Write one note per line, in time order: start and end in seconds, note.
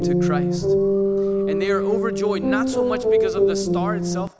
0.00 0.61 F3
0.62 2.42 G3
2.42 2.72 C4
2.73 3.03 B3
3.03 3.33 A3
3.35 3.65 G3
3.65 4.26 F3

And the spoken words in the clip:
to Christ. And they are overjoyed, not so much because of the star itself,